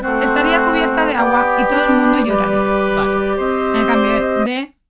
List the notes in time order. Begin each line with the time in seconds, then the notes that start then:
0.00 A3 C4 F#4 C5
1.15 B3 G4 D5
1.69 D4
2.25 G3 G4 B4
3.36 C4 C5 D#5
3.93 D5
4.20 D#5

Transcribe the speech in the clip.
estaría cubierta de agua y todo el mundo lloraría. Vale. En el cambio de